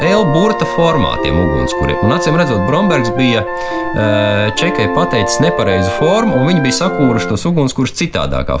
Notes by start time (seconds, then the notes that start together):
0.00 A#3 F4 D5 A#5
0.59 C#5
1.14 E4 G4 C5
1.70 F4 A5
2.30 F3
2.84 F4
3.15 G5
3.45 A5
3.70 E4
3.97 D4 E4 E5
4.27 C#4
4.54 D4 F4 A4
4.80 C4
5.11 A#3 D5
5.39 A3
5.68 A#3 G5
5.96 G3
6.21 C4 E4 C5
6.53 A#4
6.79 F3 C4 A4 F5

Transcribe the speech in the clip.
L-burta formātiem ugunskuriem. Un acīm redzot, Brombergs bija eh, čekai pateicis nepareizu formu, un viņi bija sakūruši tos ugunskurus citādākā